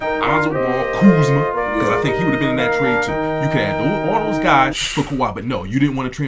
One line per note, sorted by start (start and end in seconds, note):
0.00 0.24 D#4
0.00 0.26 D#4
0.00 0.53 A#4
0.00 0.25 G5
0.26 0.52 D4
0.26 0.50 F4
0.26 0.51 F5
0.50 0.78 C4
0.50 1.01 G4
0.50 1.54 C5
0.50 1.56 D#5
0.78 1.03 A#3
1.03 1.53 A3
1.03 2.05 F4
1.53 1.79 A#3
1.53 4.73 A#4
1.53 2.03 D5
1.80 2.05 G#3
2.03 2.29 G3
2.03 2.82 D#4
2.03 2.54 D#5
2.29 2.55 D#3
2.56 3.07 A#3
2.56 3.08 F5
2.84 3.06 D4
3.06 4.23 D#3
3.06 4.73 D#4
3.06 4.73 G5
4.23 4.73 D#4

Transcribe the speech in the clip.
Lonzo Ball, Kuzma, because Yeah. I think he would have been in that trade too. You could have all those guys for Kawhi, but no, you didn't want to trade